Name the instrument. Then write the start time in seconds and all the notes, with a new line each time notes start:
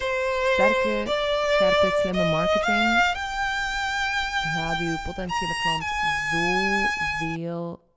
violin
0.00 C5
1.06 D5
2.13 D#5
2.63 F5
3.14 G5
5.28 A#5
5.81 G#5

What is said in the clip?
Sterke, scherpe, slimme marketing gaat uw potentiële klant zoveel